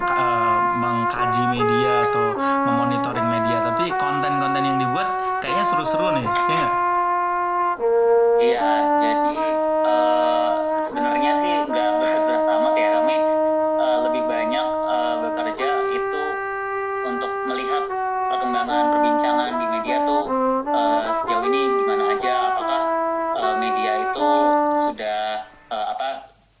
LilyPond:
\new Staff \with { instrumentName = "trombone" } { \time 4/4 \tempo 4 = 77 f'4. fis'8 gis'4 cis'4 | e'4 fis'2 f'8 dis'8 | f'2 ais4 d'4 | dis'2 d'4 dis'4~ |
dis'1 | g'2. fis'4 | d'4 e'8 d'8 c'8 d'8 e'16 f'16 g'8~ | g'8 fis'8 e'4 fis'4 d'4 | }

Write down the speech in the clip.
uh, mengkaji media atau memonitoring media tapi konten-konten yang dibuat kayaknya seru-seru nih ya nggak? Iya jadi uh, sebenarnya sih nggak berat-berat amat ya. Kami uh, lebih banyak uh, bekerja itu untuk melihat perkembangan perbincangan di media tuh uh, sejauh ini gimana aja apakah uh, media itu sudah uh, apa